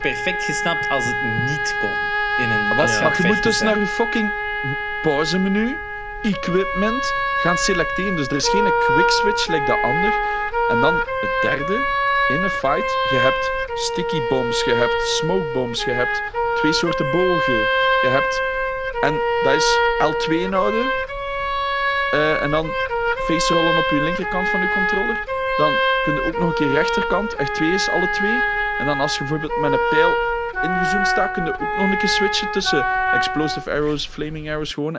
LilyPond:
\new Staff \with { instrumentName = "oboe" } { \time 4/4 \tempo 4 = 57 gis'1~ | gis'2 cis''2 | ais'4 gis'4 ais'8 c''8 cis''4 | c''4 ais'2 gis'8 ais'8 |
c''2 ais'4. c''8 | cis''4. c''16 ais'16 c''4 gis'4 | c''4 ais'4 gis'2 | ais'4 fis'4 gis'4 fis'4 | }